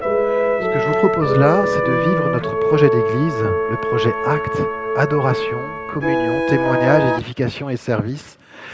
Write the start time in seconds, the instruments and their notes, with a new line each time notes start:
0.00 tuba G#3, trombone E4, horn B4, trumpet E5
0.58 tuba F#3, horn A4
1.20 tuba G#3, horn B4, trumpet D5
1.82 tuba E3
2.40 tuba A3, horn A4, trumpet C#5
6.00 tuba E4, horn B4, trumpet G#5
6.60 trombone D#4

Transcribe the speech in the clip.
Ce que je vous propose là, c'est de vivre notre projet d'Église, le projet Acte, adoration, communion, témoignage, édification et service.